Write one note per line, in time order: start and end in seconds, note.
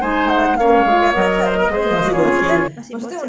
0.00 0.57 G#3
0.00 0.57 D#4
0.00 0.57 C5
0.00 0.28 G#5
0.28 0.56 F#5
0.56 0.84 A#3
0.56 0.88 C#4
0.56 1.44 C#5
0.56 1.13 F5
0.84 1.12 G#3
0.84 1.13 F4
1.13 1.68 F#3
1.13 1.70 A#4
1.13 2.13 D#5
1.44 1.57 C5
1.57 1.71 A#4
1.68 2.10 G#3
1.68 1.98 G#4
1.68 2.12 C5
2.01 2.14 F#4
2.12 2.68 C#3
2.12 2.68 F4
2.12 2.68 G#4
2.12 2.68 C#5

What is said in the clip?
malah justru belum dewasa gitu Oh, loh. masih Maksudnya- bocil Masih maksudnya bocil.